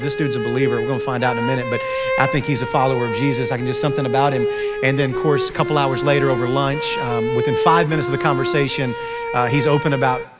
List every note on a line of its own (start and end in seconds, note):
0.00 1.18 G#4
1.18 1.58 A#4
1.59 2.38 C5
2.38 3.57 A#4
3.59 5.11 G#4
5.11 5.50 F#4
5.54 6.71 F4
6.71 7.09 A#4
7.09 7.88 A4
7.88 8.67 F4
8.67 10.25 A#4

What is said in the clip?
This dude's a believer. We're going to find out in a minute, but I think he's a follower of Jesus. I can just something about him. And then, of course, a couple hours later over lunch, um, within five minutes of the conversation, uh, he's open about